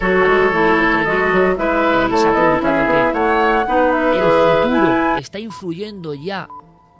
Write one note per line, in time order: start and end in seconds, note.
0.00 0.26 F#3
0.00 0.52 F#4
0.00 1.54 A4
0.00 1.03 C#5
0.26 0.52 G#3
0.52 1.04 A3
0.52 1.04 E4
1.03 1.32 G#3
1.03 1.56 F#4
1.03 1.55 D#5
1.32 1.58 F#3
1.56 2.10 G#3
1.56 3.65 E4
1.56 2.10 B4
1.56 2.08 E5
2.10 2.34 A3
2.10 2.62 A4
2.10 2.32 C#5
2.32 2.60 B3
2.32 2.58 D#5
2.61 2.85 C#4
2.61 3.13 G#4
2.61 3.13 E5
2.85 3.11 B3
3.13 3.65 A3
3.13 3.65 C#5
3.13 3.92 F#5
3.67 4.19 B3
3.67 4.16 D#4
3.67 5.19 B4
3.92 4.70 E5
4.16 4.67 E3
4.16 4.68 G#4
4.67 5.19 E4
4.67 5.19 G#5